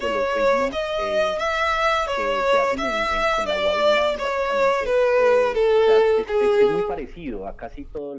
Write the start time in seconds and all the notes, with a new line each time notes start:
0.00 C#5
0.72 D#5
1.39 E5
2.06 C#5
2.77 E5
3.46 D5
4.19 C#5
4.85 B4
5.54 A4
6.27 G#4